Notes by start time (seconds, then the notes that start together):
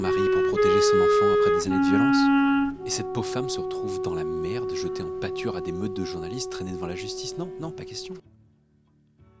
0.00 F#4
0.54 G#4
1.66 C#4
2.71 F#4